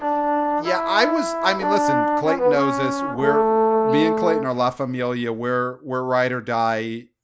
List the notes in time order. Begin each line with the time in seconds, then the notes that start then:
0.00 D4
0.64 E4
1.61 D4
2.24 C#4
2.38 B3
2.54 C#4
3.20 A3